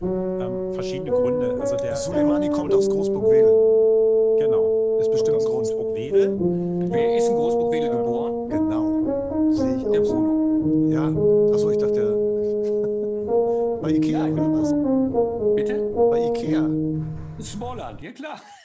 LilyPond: \new Staff \with { instrumentName = "tuba" } { \time 4/4 \tempo 4 = 113 fis2 b4 cis'4 | d'4 g4 a2~ | a2.~ a8 g8 | f4 ais2. |
dis'4 cis'8 dis'8 c'8 gis8 dis'4 | dis4 gis2.~ | gis4 ais4 dis4 dis'8 d'8 | c'8 ais8 gis4 ais4 dis4 | }